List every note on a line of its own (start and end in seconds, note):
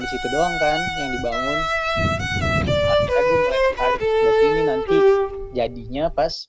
0.00 1.31 F#5
1.31 2.19 E5
2.19 2.41 F#5
2.41 2.63 E5
2.67 3.08 D5
3.08 3.51 B4
3.51 3.73 C5
3.77 3.99 B4
4.00 4.86 A4
4.86 5.30 G4